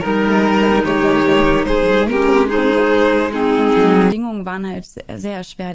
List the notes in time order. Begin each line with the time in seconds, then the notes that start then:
0.00 G3 D#4 A#4
0.83 D#3 G4 C#5
1.65 G#3 G#4 C5
2.06 C#4 G4 A#4
2.47 D#4 G#4 C5
3.31 C4 D#4 G#4
3.76 F#3